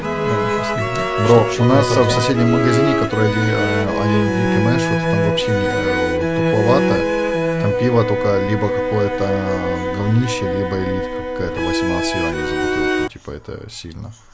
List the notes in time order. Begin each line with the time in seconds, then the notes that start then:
0.00 G#3 G#4 B4 E5
0.78 A#3 F#4 C#5
1.57 B3 B4 D#5
2.32 C#4 E4 G#4 E5
3.08 B3 D#4 B4 F#5
3.50 A3
3.87 G#3 E4 G#5
4.25 F#3
4.65 E3
5.38 B3 D#4 F#5
6.19 E3 E4 G#5
6.57 F#3
6.95 G#3
7.33 E3
7.71 B3 D#4 F#5
11.55 E4 G#5
12.32 D#4 F#4 F#5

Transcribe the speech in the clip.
реально просто не... Бро, что- у нас в соседнем магазине, который один- э, 1,3 км, что-то там вообще не э, тухловато. Там пиво только либо какое-то говнище, либо элит какая-то 18 юаней за бутылку. Типа это сильно.